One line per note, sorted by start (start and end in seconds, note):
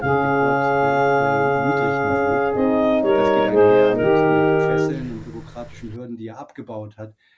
0.00 2.06 C#3
0.00 2.53 C#4
0.00 3.02 G#4
0.00 2.52 F5
2.07 2.55 C#4
2.53 3.02 C4
2.53 4.93 D#4
2.53 3.02 D#5
3.02 3.50 G3
3.02 3.49 A#4
3.02 3.50 C#5
3.49 3.98 G#3
3.49 3.97 G#4
3.49 3.96 C5
3.96 4.96 D#3
3.96 4.96 G4
3.96 4.92 A#4